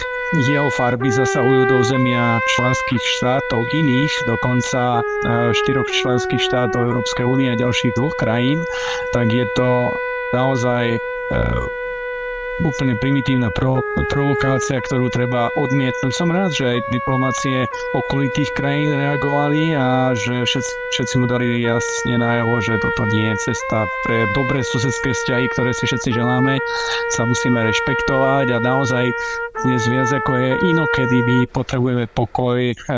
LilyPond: \new Staff \with { instrumentName = "trumpet" } { \time 4/4 \tempo 4 = 61 b'4 g'4 c''4 b'4~ | b'4 gis'4 fis'4 b'4~ | b'1~ | b'2 gis'4 b'4~ |
b'4 cis''4 b'2~ | b'2 ais'2 | c''4 ais'4. a'8 ais'4~ | ais'2 a'4 ais'4 | }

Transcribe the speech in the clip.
jeho farby zasahujú do zemia členských štátov iných, dokonca e, štyroch členských štátov Európskej únie a ďalších dvoch krajín, tak je to naozaj e, úplne primitívna pro, provokácia, ktorú treba odmietnúť. Som rád, že aj diplomácie okolitých krajín reagovali a že všetci, všetci mu dali jasne najavo, že toto nie je cesta pre dobré susedské vzťahy, ktoré si všetci želáme, sa musíme rešpektovať a naozaj dnes viac ako je inokedy my potrebujeme pokoj, eh,